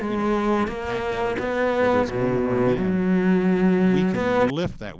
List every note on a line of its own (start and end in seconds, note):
0.00 0.67 G#3
0.67 1.36 A#3
1.39 2.08 B3
2.08 2.76 B2
2.76 4.14 F#3
4.14 4.49 B3